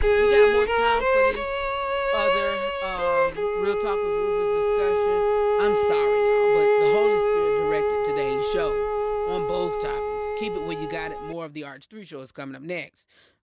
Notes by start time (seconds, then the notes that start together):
0.01 G#4
0.67 A#4
0.99 C5
1.35 C#5
2.98 C5
3.35 G#4